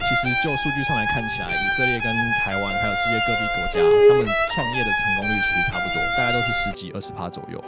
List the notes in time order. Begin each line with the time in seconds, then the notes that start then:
0.00 F5
0.24 G5
0.47 G#5
1.48 G5
1.99 G#5
2.50 F5
3.74 G#4
4.26 E5
4.49 A#5
4.73 G#5
5.22 G5
5.72 F5